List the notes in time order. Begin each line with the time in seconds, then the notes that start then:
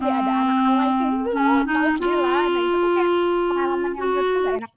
0.00 C4
1.32 C#4
1.65 D#4
1.98 F4
3.97 F#4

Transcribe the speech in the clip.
deh ada anak alay kayak gitu loh, tahu sendiri lah. Nah itu tuh kayak pengalaman yang menurutku gak enak